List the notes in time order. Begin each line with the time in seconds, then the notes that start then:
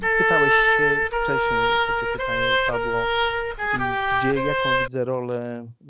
0.01 A4
1.11 A#4
2.18 C5
2.72 A#4
3.58 G#4
3.79 G4
4.35 C5